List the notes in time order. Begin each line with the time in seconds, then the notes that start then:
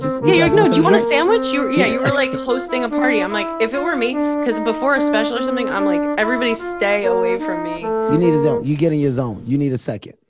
0.00 C4
0.21 A#3
0.44 A3
0.83 A#3
1.25 C4
2.48 F4
2.68 E4
2.89 D4
3.28 E4
3.72 F4
4.11 D4
4.49 D#4
4.94 D4
5.33 C4
5.77 D4
6.20 E4
6.58 F4
7.02 A#3
7.38 D#4
7.81 A3
8.20 A#3